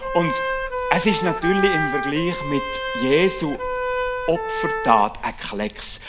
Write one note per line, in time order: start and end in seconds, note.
0.00 0.70 C5
0.70 1.05 B4
1.05 1.41 A4
1.41 2.13 G4
2.14 3.58 C5
3.58 4.30 B4
4.34 5.06 A4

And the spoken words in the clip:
Und es ist natürlich im Vergleich mit Jesu Opfertat ein Klecks.